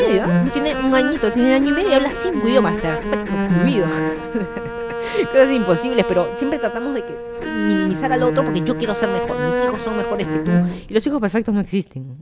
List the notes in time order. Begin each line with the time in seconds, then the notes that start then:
0.00 A3
0.25 F3
0.47 A#3
0.71 C4
0.92 D4
1.16 A#3
1.38 D#4
1.64 D4
1.83 C4
2.11 A#3
2.33 G#3
2.79 A#3
3.02 G#3
3.28 G3
3.50 F3
3.71 D#3
4.16 A#3
7.43 D#4
7.90 D#3
8.85 A#3
9.28 B3
9.75 A#3
10.23 D#3
10.45 F3